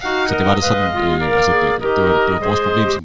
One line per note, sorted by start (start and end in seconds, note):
0.00 0.59 D#4
0.00 0.28 F#4
0.00 0.29 F5
0.00 0.59 F#5
0.28 0.58 A#4
0.28 1.20 D#5
0.59 1.19 G#3
0.59 0.91 B4
0.59 1.78 F5
0.93 1.20 F4
1.19 1.79 A#3
1.19 1.49 A#4
1.19 1.80 D5
1.49 1.79 G#4
1.78 2.39 D#3
1.78 2.39 G4
1.78 2.40 A#4
1.78 2.98 D#5
2.39 2.99 G#3
2.39 2.83 G#4
2.39 2.99 C5
2.83 2.98 G4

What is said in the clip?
Så det var det sådan, øh, altså det, det, var, det var vores problem, som